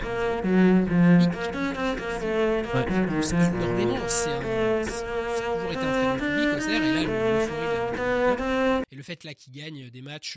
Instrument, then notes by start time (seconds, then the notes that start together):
cello
0.02 A#3
0.43 F#3
0.88 F3
1.33 A#3
1.53 C#4
1.75 C4
1.98 A#3
2.21 A3
2.64 A#3
2.89 F#3
3.08 D#3
3.30 F3
3.52 A#2
3.97 A#3
4.42 A3
4.89 A#3
5.74 C4
6.19 D4
6.58 D#4
7.06 A3
7.48 A#3
7.97 B3
8.38 C4